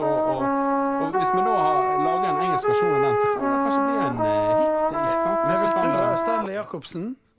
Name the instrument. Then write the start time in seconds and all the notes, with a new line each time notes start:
trombone
0.00 D#4
0.37 C#4
1.13 F#4
2.62 G#4
3.38 C#4
4.17 D#4
4.92 E4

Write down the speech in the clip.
Og, og, og hvis vi da har laga en engelsk versjon av den, så kan jo det kanskje bli en eh, hit. Ikke sant? Vi Og vil tro det- det. Stanley Jacobsen.